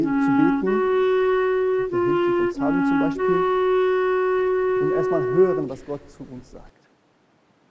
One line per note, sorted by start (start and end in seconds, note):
0.00 0.63 C#4
0.63 1.88 F#4
1.88 2.51 F4
2.54 3.15 C#4
3.15 5.68 F#4